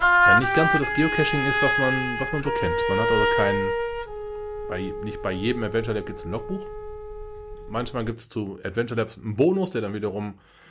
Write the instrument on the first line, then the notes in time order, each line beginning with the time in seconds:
oboe
0.00 F4
0.41 G4
0.81 G#4
2.45 A#4
4.05 G#4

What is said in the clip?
ja nicht ganz so das Geocaching ist, was man, was man so kennt. Man hat also kein, bei, nicht bei jedem Adventure Lab gibt es ein Logbuch. Manchmal gibt es zu Adventure Labs einen Bonus, der dann wiederum